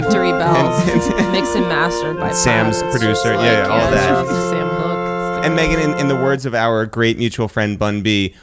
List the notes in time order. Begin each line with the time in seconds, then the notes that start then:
0.00 A3 C4 C5 F5
0.42 F3 F4 A4 D#5
0.84 A#3 A#4 D5
2.14 F3 A4 C5
2.98 A3 C5 F5
3.20 A#3 G4
3.42 C4 A4
3.82 C3 G4 E5
4.25 F3 A4 F5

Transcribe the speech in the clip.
Victory Bells, mixed and mastered by Pat. Sam's It's producer. just Yeah, yeah, all that. Shout out to Sam Hook. It's the and Megan, in, in the words of our great mutual friend Bun B,